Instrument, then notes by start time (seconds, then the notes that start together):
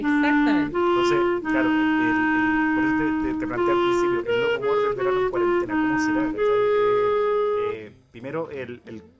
clarinet
0.00 D4
0.71 F4
1.41 D#4
3.53 F4
4.24 A#4
4.59 G#4
4.95 F#4
5.32 F4
5.65 D#4
6.34 G#4